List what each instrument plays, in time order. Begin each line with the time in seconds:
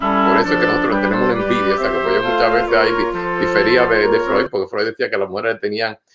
0.00 bassoon G3, clarinet C#4, oboe E4, flute A4
0.42 bassoon F3, clarinet D4, oboe A4, flute D5
0.88 bassoon G3, oboe G4, flute B4
1.10 oboe A4, flute C5
1.32 clarinet G4, oboe B4, flute D5
1.77 bassoon C4, oboe C5, flute E5
2.04 bassoon A#3
2.22 bassoon A3, clarinet F4, flute F5
2.67 bassoon A#3, oboe A#4, flute C#5
3.12 bassoon F3, oboe A4, flute C5
4.01 bassoon A#3, oboe A#4, flute C#5
4.25 bassoon C4